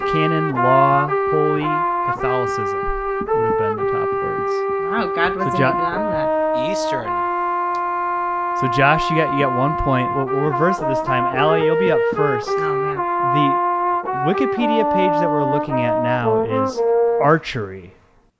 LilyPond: \new Staff \with { instrumentName = "trombone" } { \time 4/4 \tempo 4 = 111 g'4 f'4 g'4 f'4 | g'2 a'4 g'4~ | g'2 f'4 dis'4~ | dis'4 f'2.~ |
f'2. g'8 f'8 | dis'8 f'8 g'16 gis'16 ais'4 gis'8 g'4 | f'2 fis'8 g'8 d'4~ | d'4 dis'4 a8 c'8 ais4 | }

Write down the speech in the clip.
canon, law, holy, Catholicism would have been the top words. Wow, God wasn't Jo- even on that. Eastern. So Josh, you got you got one point. We'll, we'll reverse it this time. Allie, you'll be up first. Oh man. The Wikipedia page that we're looking at now is archery.